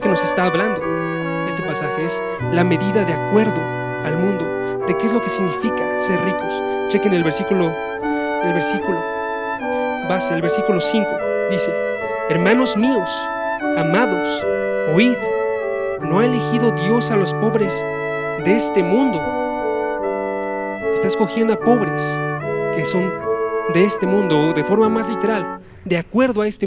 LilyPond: <<
  \new Staff \with { instrumentName = "trumpet" } { \time 4/4 \tempo 4 = 75 d''4 cis''2 b'4~ | b'2 cis''4 d''4 | g''2 fis''8 g''8 a''4 | g''4 fis''4 e''2 |
a''4 fis''4 e''2 | d''2 e''4 fis''4~ | fis''4 e''2 d''4 | e''4 cis''4 b'4 a'4 | }
  \new Staff \with { instrumentName = "horn" } { \time 4/4 cis''8 b'4. ais'4 fis'4~ | fis'4. g'4 fis'4. | g'4 a'2. | b'8 cis''8 d''2 cis''8 d''8 |
e''4 d''2 cis''4 | a'1 | b'2 a'2 | b'4 a'4 fis'2 | }
  \new Staff \with { instrumentName = "trombone" } { \time 4/4 d'8 fis'8 g'8 cis'8 fis'8 e'8 d'4~ | d'2 e'4 d'4~ | d'4 e'4 d'4 e'4 | d'8 e'8 fis'8 d'8 b'4 a'4 |
e'4 fis'8 a'8 b'4 a'8 g'8 | fis'2 e'4 d'4~ | d'2 cis'4 fis'4 | e'2 d'4 cis'4 | }
  \new Staff \with { instrumentName = "tuba" } { \time 4/4 b4 e4 fis4 b,4~ | b,4 b4 ais4 b4~ | b4 cis'4 d'4 cis'4 | b4 a4 gis4 a8 b8 |
cis'4 d'4 g4 a4 | d2 cis'4 d'8 cis'8 | b8 a8 g4 a4 d4 | gis4 a4 b4 fis4 | }
>>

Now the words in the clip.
que nos está hablando este pasaje, es la medida de acuerdo al mundo de qué es lo que significa ser ricos. Chequen el versículo, el versículo base, el versículo 5, dice, hermanos míos, amados, oíd, ¿no ha elegido Dios a los pobres de este mundo? Está escogiendo a pobres que son de este mundo, o de forma más literal, de acuerdo a este